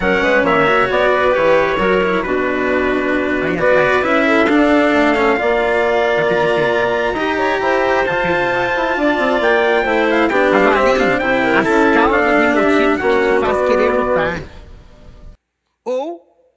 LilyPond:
<<
  \new Staff \with { instrumentName = "trumpet" } { \time 4/4 \tempo 4 = 134 fis''4 e''4 d''4 cis''4~ | cis''4 b'2. | d''4 e''4 f''2~ | f''2 ais''2~ |
ais''2 a''2~ | a''4 g''4. f''8 g''8 f''8 | e''8 f''8 g''4 a''4 f''4 | e''4 fis''4 d''2 | }
  \new Staff \with { instrumentName = "clarinet" } { \time 4/4 ais'8 b'8 cis''4. b'4. | ais'4 fis'2. | b'4. a'2~ a'8 | d''1 |
dis''8 cis''8 c''2. | d''2 c''4 g'4~ | g'4 c''8 ais'8 a'2 | g'4 fis'2. | }
  \new Staff \with { instrumentName = "cello" } { \time 4/4 cis'4. fis'4. g'4 | fis'8 e'8 d'2. | fis'4 e'4 d'4. cis'8 | f'1 |
g'2 f'2~ | f'2 e'4 d'4 | c'8 d'8 e'2 d'4~ | d'4 cis'4 b2 | }
  \new Staff \with { instrumentName = "bassoon" } { \time 4/4 fis8 gis8 ais4 b4 e4 | fis4 b,2. | b4 cis'4 d'4 a4 | ais1 |
dis'4 e'4 f'4. e'8 | d'8 c'8 ais4 a4 b4 | c'4 c4 cis'4 d'4~ | d'4 ais4 b2 | }
>>